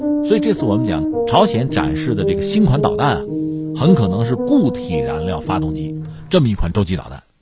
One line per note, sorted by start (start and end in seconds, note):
0.00 0.54 D4
0.58 1.12 D#4
1.12 1.66 A#3
1.67 2.20 D#3
2.20 2.74 G3
2.74 3.27 G#3
3.27 3.81 D#3
3.84 4.36 A#3
4.36 4.90 B3
4.90 5.44 A#3
5.44 5.98 D#3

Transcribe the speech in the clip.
所以这次我们讲朝鲜展示的这个新款导弹啊，很可能是固体燃料发动机这么一款洲际导弹。